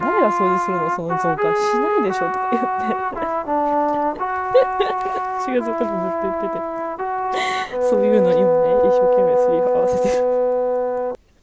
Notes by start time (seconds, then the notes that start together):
0.00 F4
1.09 F#4
1.37 G#4
2.08 F#4
3.15 E4
3.45 D4
4.19 F#4
5.58 E4
6.98 F#4
7.68 B3